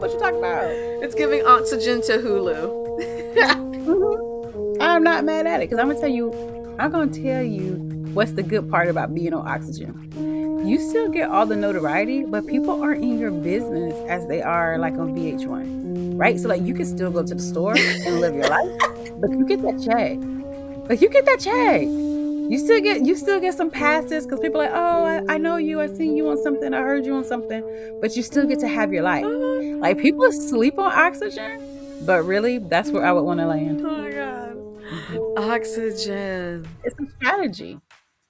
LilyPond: \new Staff \with { instrumentName = "tuba" } { \time 4/4 \tempo 4 = 53 ais4 a4 ais4 c'8 ais8 | gis4 ais4 dis2~ | dis4 dis'2 d'4 | ais4 c'4 f2 |
ais4 c'4 cis'4 d'4~ | d'8 cis'8 b8 a8 g4 a4~ | a4 d'2 cis'4~ | cis'4 d'4 gis4 a4 | }